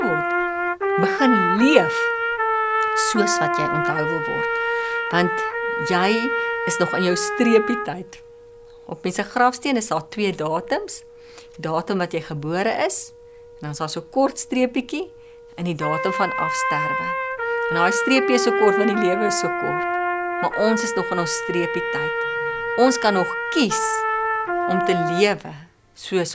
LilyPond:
\new Staff \with { instrumentName = "trumpet" } { \time 4/4 \tempo 4 = 76 f'4 g'8 a'8 ais'4 a'4 | f'4 ais'4. a'8 ais'4~ | ais'4 gis'4 ais'2~ | ais'1~ |
ais'1 | c''2 ais'4 g'4 | f'2 ais'2~ | ais'2 a'4 f'4 | }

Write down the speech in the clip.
word? Begin leef soos wat jy onthou wil word. Want jy is nog in jou streepie tyd. Op mense grafsteen is daar twee datums. Die datum wat jy gebore is en dan is daar so kort streepietjie in die datum van afsterwe. En daai streepie is so kort want die lewe is so kort. Maar ons is nog in ons streepie tyd. Ons kan nog kies om te lewe soos